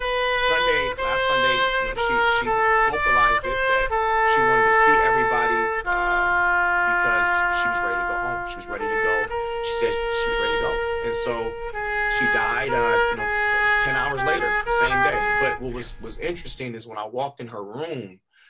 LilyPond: \new Staff \with { instrumentName = "oboe" } { \time 4/4 \tempo 4 = 123 b'2 c''2 | ais'4 a'4 d''4 c''4 | a'1 | f'1~ |
f'2 a'4 ais'4~ | ais'1 | gis'2 ais'4 gis'4~ | gis'4 g'8 gis'8 ais'8 g'8 gis'4 | }